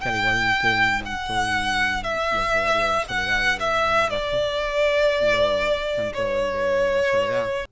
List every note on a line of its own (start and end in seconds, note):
0.00 1.02 G5
1.05 2.03 F#5
2.03 3.05 E5
3.08 3.59 F#5
3.59 4.09 E5
4.09 6.12 D5
6.13 7.65 C#5